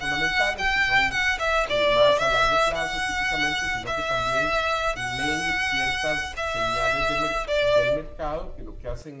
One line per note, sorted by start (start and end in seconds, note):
0.00 0.55 F#5
0.58 1.11 G5
1.11 1.38 F#5
1.39 1.66 E5
1.69 2.18 D5
2.18 2.73 E5
2.75 3.85 F#5
3.86 4.95 E5
4.95 6.33 F#5
6.37 7.47 E5
7.47 8.02 D5